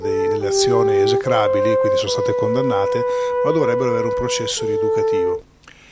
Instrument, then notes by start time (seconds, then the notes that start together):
horn
0.00 A4
0.40 G4
1.23 C5
2.05 B4
4.57 A4